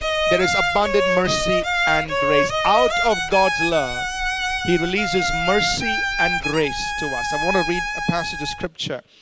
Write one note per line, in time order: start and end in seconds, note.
0.01 0.39 D#5
0.39 0.81 F5
0.83 1.24 C#5
1.24 1.63 D#5
1.63 2.05 F5
2.08 2.49 C#5
2.49 2.90 D#5
2.90 3.09 F5
3.09 3.30 F#5
3.31 3.71 G#5
3.71 4.95 F#5
4.96 5.79 F5
5.79 6.41 G5
6.43 6.53 G#5
6.53 6.63 A#5
6.63 8.67 G#5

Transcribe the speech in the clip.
there is abundant mercy and grace. Out of God's love, he releases mercy and grace to us. I want to read a passage of scripture